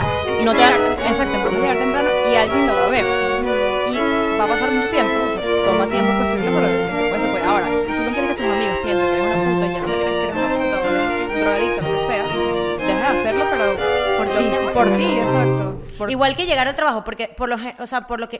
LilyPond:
<<
  \new Staff \with { instrumentName = "violin" } { \time 4/4 \tempo 4 = 122 dis''4 e''4 fis''4. e''8 | d''4 e''4 fis''4 d''4 | e''4 fis''4 e''4 d''4 | e''4 f''2. |
g''8 gis''8 ais''4 a''2 | ais''4 a''8 g''8 f''4 g''8 gis''8 | ais''2 gis''4 g''4 | f''4 dis''4 d''8 c''4. | }
  \new Staff \with { instrumentName = "violin" } { \time 4/4 b'8 ais'8 gis'4 cis''8 b'8 ais'4 | b'4 ais'8 b'8 cis''4 b'4 | a'2. ais'4~ | ais'4 a'4 ais'2~ |
ais'4 c''2. | d''4 c''4. ais'4. | dis''4. d''8 c''4 ais'8 c''8 | d''4 c''4 b'4 g'4 | }
  \new Staff \with { instrumentName = "saxophone" } { \time 4/4 gis'8 fis'8 e'8 dis'8 cis'4 fis'4~ | fis'4 g'4 fis'2 | e'4 d'4 e'4 f'4 | g'4 c'4 d'8 dis'8 f'8 d'8 |
dis'8 f'8 g'4 f'2~ | f'4 dis'4 f'4 dis'8 f'8 | g'4 f'4 dis'8 f'8 g'4 | gis'8 g'4. f'8 dis'4. | }
  \new Staff \with { instrumentName = "double bass" } { \time 4/4 gis4 cis'8 b8 ais8 gis8 fis4 | b4 cis'8 b8 ais4 b4 | cis'4 d'4 c'4 ais8 a8 | g4 f4 ais8 c'8 d'8 ais8 |
dis'4 e'4 f'4 f4 | ais4 c'4 d'4 dis'4 | dis4 ais4 c'8 d'8 dis'4 | b4 c'4 g4 c4 | }
>>